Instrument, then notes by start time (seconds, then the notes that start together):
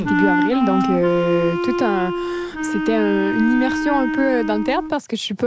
clarinet
0.03 D4
0.50 C4
1.00 F4
2.52 D#4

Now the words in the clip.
ça, début avril. Donc, tout un... C'était un, une immersion un peu dans le théâtre parce que je suis pas...